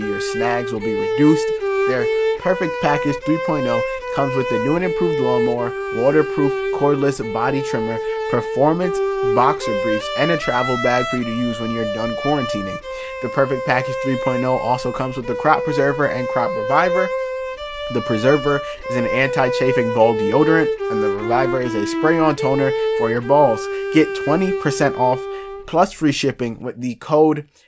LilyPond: \new Staff \with { instrumentName = "violin" } { \time 4/4 \tempo 4 = 75 g'4 a'4 g'8 a'8 b'4 | c''4 b'4 a'4 g'4~ | g'4 a'2 g'4 | c''8 d''8 e''4 d''2 |
c''2. b'4 | c''2 d''4. c''8 | b'4 a'4 g'8 f'8 e'4 | a'4 g'2. | }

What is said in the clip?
Your snags will be reduced. Their Perfect Package 3.0 comes with the new and improved lawnmower, waterproof cordless body trimmer, performance boxer briefs, and a travel bag for you to use when you're done quarantining. The Perfect Package 3.0 also comes with the Crop Preserver and Crop Reviver. The Preserver is an anti-chafing ball deodorant, and the Reviver is a spray-on toner for your balls. Get 20% off plus free shipping with the code